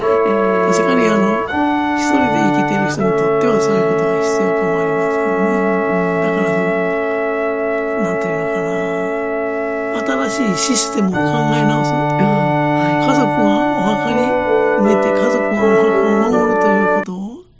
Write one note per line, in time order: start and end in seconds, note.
0.00 1.48 A3
0.00 1.48 E4
0.00 1.47 C#5
0.00 1.48 C#5
1.47 2.97 D4
1.47 14.08 A4
1.47 2.95 F#5
1.53 2.23 D4
2.23 2.97 D3
2.97 11.12 A3
2.97 11.11 C#4
2.97 11.13 E5
11.11 13.35 D3
11.11 15.56 D4
11.11 14.83 F#5
13.36 13.72 D4
13.72 14.08 C#4
14.08 14.45 B3
14.08 15.56 B4
14.45 14.82 A3
14.82 15.56 G3
14.82 16.32 E5
15.57 15.91 A3
15.57 16.30 C#4
15.57 17.04 A4
15.91 16.28 G3
16.30 17.04 F#3
16.30 17.04 D4
16.30 17.04 D5